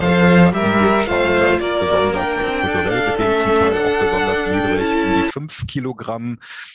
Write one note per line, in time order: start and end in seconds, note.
0.00 0.52 F3
0.00 0.51 A4
0.00 0.52 C5
0.00 0.52 F5
0.51 1.06 G3
0.51 1.04 G4
0.51 1.06 A#4
0.51 1.06 E5
1.06 1.59 A3
1.06 1.86 F4
1.06 1.59 C5
1.06 1.59 F5
1.59 2.40 A#3
1.59 2.64 A#4
1.59 2.12 D5
1.86 2.12 F#4
2.13 3.18 D4
2.13 2.89 G5
2.41 2.63 C4
2.63 3.17 D4
2.63 5.29 A4
2.89 3.16 F5
3.18 3.72 A3
3.18 3.71 C#4
3.18 3.72 E5
3.72 4.76 D4
3.72 4.79 D4
3.72 4.51 F#5
4.52 4.78 G5
4.76 5.29 C#4
4.76 5.31 E4
4.76 5.31 A5